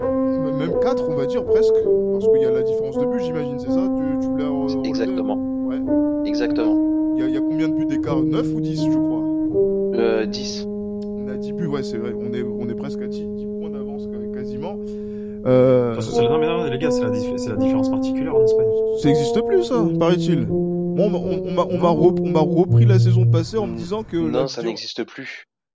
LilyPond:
\new Staff \with { instrumentName = "tuba" } { \time 4/4 \tempo 4 = 82 c'4 b4 a8 g8 a4 | b4 c'2. | d'4 dis'2 dis4 | dis'4 g4 gis2~ |
gis1~ | gis2 ais4 b4 | c'4 a4 ais4 e4 | f4 fis4 f4 ais,4 | }